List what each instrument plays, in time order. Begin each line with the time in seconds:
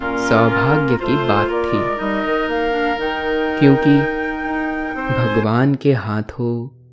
0.00 bassoon A#2, clarinet C#4, oboe F4, flute A#4
0.48 bassoon A#3
0.97 bassoon A3, clarinet F4, oboe C5, flute C5
1.48 bassoon A#3, oboe A#4, flute D5
1.72 bassoon G#3
1.96 bassoon G3, clarinet D#4, flute D#5
2.24 bassoon D#3
2.47 bassoon A#3, flute F5
2.70 clarinet D4
2.97 bassoon D#3, clarinet D#4, flute G5
4.43 bassoon D#4
4.94 bassoon C4, oboe C5
5.19 flute G#5